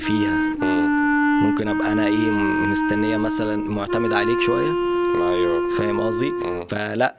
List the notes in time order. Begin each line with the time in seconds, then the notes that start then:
0.00 D#4
0.56 D4
1.62 D#4
3.86 F4